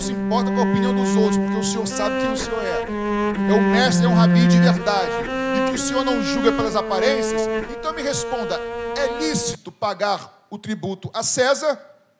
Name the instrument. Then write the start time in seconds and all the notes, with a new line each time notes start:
cello
0.00 G3
1.90 C4
2.43 A#3
2.87 G#3
3.35 G3
3.84 F3
4.77 A#3
5.26 C4
5.76 C#4
6.68 A3
7.64 A#3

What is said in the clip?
se importa com a opinião dos outros, porque o Senhor sabe quem o Senhor é, é um mestre, é um rabi de verdade, e que o Senhor não julga pelas aparências, então me responda: é lícito pagar o tributo a César